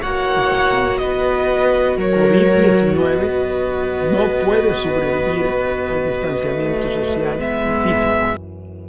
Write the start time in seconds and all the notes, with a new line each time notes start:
0.00 A#3 F#4 C#5 F#5
0.97 B3 B4 D#5
1.97 F#3 A#4 C#5
2.97 B3 B4 D#5
6.42 A3
7.38 G#3 B3 E5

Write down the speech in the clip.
y paciencia. COVID-19 no puede sobrevivir al distanciamiento social y físico.